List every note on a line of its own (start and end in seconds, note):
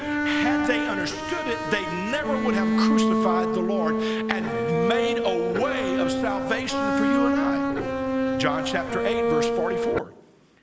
0.00 1.11 D4
1.13 2.23 D#4
2.23 4.45 A3
4.45 5.57 A#3
5.58 6.66 C4
6.66 7.77 C#4
7.79 8.87 C4
8.87 9.98 A#3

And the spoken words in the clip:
Had they understood it, they never would have crucified the Lord and made a way of salvation for you and I. John chapter 8, verse 44.